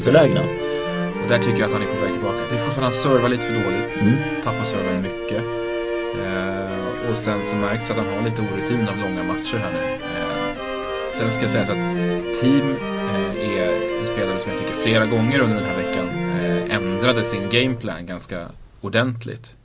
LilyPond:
<<
  \new Staff \with { instrumentName = "violin" } { \time 4/4 \tempo 4 = 108 c''4 d''4 ais'4 c''4 | d''4 dis''4 f''4 g''4 | f''8 dis''8 d''2. | dis''4 f''2 g''4~ |
g''4 gis''4 g''8 f''8 dis''4 | f''4. dis''8 d''4 dis''4 | c''4 d''4 dis''4 f''4~ | f''4. dis''8 d''2 | }
  \new Staff \with { instrumentName = "violin" } { \time 4/4 a'2~ a'8 g'4 f'8~ | f'8 ais'8 c''4 ais'2 | c''4 ais'2. | fis'4 b'4 ais'2~ |
ais'4 c''4 d''4 c''4~ | c''4 ais'8 a'8 ais'2 | c''4. ais'4 a'8 ais'4 | c''4 ais'8 a'8 ais'2 | }
  \new Staff \with { instrumentName = "viola" } { \time 4/4 f'2 d'4 c'4 | ais8 d'8 g'4 f'4 dis'8 d'8 | c'4 f'2. | dis'2 d'4 dis'4~ |
dis'2 d'4 g'4 | c'4 f'2 g'4 | f'2 dis'4 d'4 | c'4 f'2. | }
  \new Staff \with { instrumentName = "cello" } { \time 4/4 f8 e8 d8 f8 g4 a4 | ais4 c'4 d'4 dis'4 | a4 ais2. | b8 ais8 gis4 ais4 dis4 |
dis'4 c'4 b4 c'8 ais8 | a8 g8 f4 ais4 g4 | a4 ais4 c'4 ais4 | a4 f4 ais2 | }
>>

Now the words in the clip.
ytterlägena. Och där tycker jag att han är på väg tillbaka. Jag tycker fortfarande att han servar lite för dåligt. Mm. Tappar serven mycket. Eh, och sen så märks det att han har lite orutin av långa matcher här nu. Eh, sen ska jag säga så att Team eh, är en spelare som jag tycker flera gånger under den här veckan eh, ändrade sin gameplan ganska ordentligt.